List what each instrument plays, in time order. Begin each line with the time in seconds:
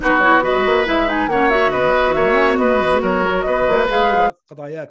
0.00 bassoon B3, clarinet D#4, oboe F#4, flute B4
0.19 clarinet E4, flute C#5
0.41 clarinet F#4, oboe B4, flute D#5
0.65 bassoon A#3
0.85 bassoon G#3, clarinet E4, flute E5
1.06 clarinet D#4, flute G#5
1.27 bassoon A#3, clarinet C#4, oboe C#5, flute F#5
1.50 clarinet F#4, flute E5
1.71 bassoon B3, oboe B4, flute D#5
2.13 bassoon A#3, oboe C#5, flute E5
2.56 bassoon B3, oboe B4, flute D#5
3.02 bassoon F#3, oboe A#4, flute C#5
3.41 bassoon B3, oboe B4, flute D#5
3.67 bassoon A#3
3.88 bassoon G#3, clarinet G#4, flute F5